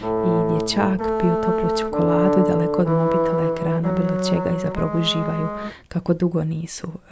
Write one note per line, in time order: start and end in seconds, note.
0.00 0.95 A2
0.98 1.90 A3
1.90 2.84 D3
2.84 3.79 E3
3.82 4.74 F#3
4.74 5.70 G#3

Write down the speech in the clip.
i dječak piju toplu čokoladu daleko od mobitela, ekrana, bilo čega i zapravo uživaju kako dugo nisu.